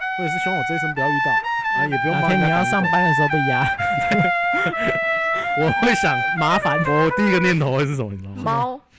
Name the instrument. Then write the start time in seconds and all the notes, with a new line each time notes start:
trumpet
0.00 F#5
0.96 A5
1.43 A#5
1.64 A5
1.91 G5
2.83 A5
3.29 G5
3.77 F5
4.72 E5
5.43 F5
5.67 G5
6.37 F5
6.49 D#5
6.61 D5
6.85 C5
7.09 B4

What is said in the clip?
我也是希望我这一生不要遇到啊，也不用。哪天你要上班的时候被压，我会想麻烦。我第一个念头会是什么？你知道吗？猫。